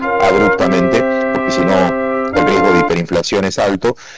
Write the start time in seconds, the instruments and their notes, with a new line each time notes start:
0.00 tuba C#4, trombone F4, horn A#4, trumpet F5
0.58 tuba C4, trombone G4, horn C5, trumpet E5
2.32 tuba D4, trombone F4, horn A4, trumpet F5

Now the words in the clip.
abruptamente, porque si no el riesgo de hiperinflación es alto,